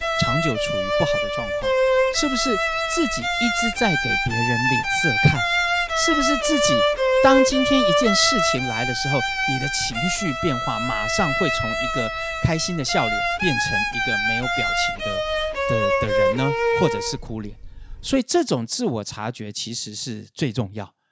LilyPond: \new Staff \with { instrumentName = "violin" } { \time 4/4 \tempo 4 = 112 e''4 d''2 c''4 | e''2 f''4 g''4 | a''4 g''4 f''4 e''4 | d''4 c''4 d''4 e''4 |
g''2~ g''8 f''8 e''4~ | e''1 | f''4 gis''4 g''4 f''4 | dis''4 cis''4 c''8 ais'4. | }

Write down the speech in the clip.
长久处于不好的状况，是不是自己一直在给别人脸色看？是不是自己当今天一件事情来的时候，你的情绪变化马上会从一个开心的笑脸变成一个没有表情的的的人呢？或者是哭脸？所以这种自我察觉其实是最重要。